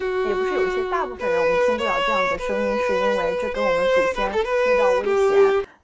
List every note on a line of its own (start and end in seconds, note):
0.00 1.18 F#4
1.19 1.78 B4
1.78 2.37 C#5
2.38 3.54 B4
3.54 4.13 C5
4.14 4.29 B4
4.32 4.44 A4
4.44 5.03 B4
5.04 5.63 G4